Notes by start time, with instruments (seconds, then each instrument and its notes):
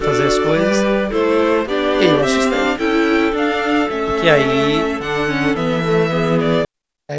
0.00 cello D4, viola F#4, clarinet A4, violin D5
0.54 cello G3, viola G4, clarinet B4
1.09 cello A3, viola E4, clarinet A4, violin C5
1.65 cello B3, viola D4, clarinet G4, violin D5
2.21 cello C4, viola C4, violin E5
2.50 viola D4, violin F5
2.76 cello C#4, viola E4, clarinet A4, violin G5
3.32 cello D4, viola D4, violin F5
3.89 cello A3, viola C#4, violin E5
4.99 cello D3, viola D4, violin F#5
5.28 viola C#4
5.54 cello E3, viola B3, violin E5
5.84 viola A3
6.09 viola B3, clarinet G#4
6.39 violin D5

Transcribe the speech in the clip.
fazer as coisas. E aí eu assustei. Porque aí. Aí